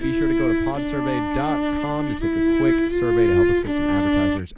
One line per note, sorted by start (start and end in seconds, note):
0.00 0.73 E4
0.75 2.21 D4
2.21 2.90 E4
2.90 3.63 F4
3.67 4.40 D4